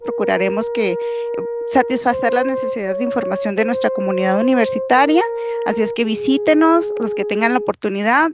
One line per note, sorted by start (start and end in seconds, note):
0.00 2.08 A#4
2.08 2.78 C5
2.82 3.53 C#5
3.55 4.93 C5
4.93 5.99 A#4
6.00 7.73 G#4